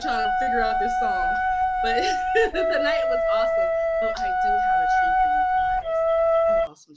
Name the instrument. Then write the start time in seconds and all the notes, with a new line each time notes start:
flute
0.00 F#5
2.52 E5
4.14 F#5
5.83 E5